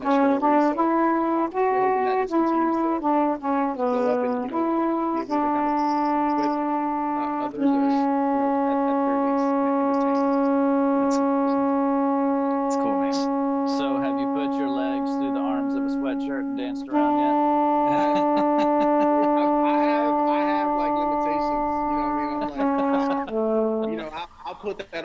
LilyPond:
\new Staff \with { instrumentName = "saxophone" } { \time 4/4 \tempo 4 = 80 cis'8 d'8 e'4 fis'4 e'4 | d'8 cis'8 b4 e'4 d'4~ | d'2 cis'2~ | cis'1~ |
cis'1~ | cis'2~ cis'8 d'4.~ | d'1~ | d'2 cis'4 a4 | }